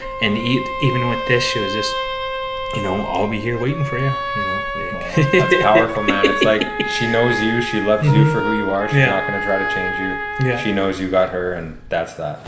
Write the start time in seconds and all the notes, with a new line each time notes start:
0.00 C5
3.67 C#5
5.12 C5
5.87 C#5
6.58 G#4
8.06 A#4
8.79 G#4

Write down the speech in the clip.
And e- even with this, she was just, you know, I'll be here waiting for you, you know. like- That's powerful, man. It's like she knows you, she loves you for who you are. She's Mm-hmm. Yeah. not going to try to change you. Yeah. She knows you got her, and that's that.